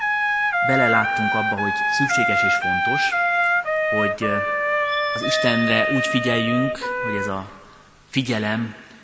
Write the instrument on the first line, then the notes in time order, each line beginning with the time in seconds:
trumpet
0.00 G#5
0.52 F5
1.03 G5
1.57 G#5
2.08 F5
2.61 G5
3.11 F5
3.64 D#5
4.21 D5
5.21 D#5
6.81 B4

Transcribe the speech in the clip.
beleláttunk abba, hogy szükséges és fontos, hogy az Istenre úgy figyeljünk, hogy ez a figyelem,